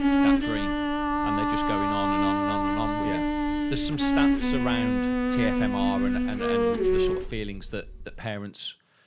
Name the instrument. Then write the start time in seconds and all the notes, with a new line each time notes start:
viola
0.00 C#4
0.40 D4
3.97 C#4
4.40 B3
6.39 A#3
6.79 F#3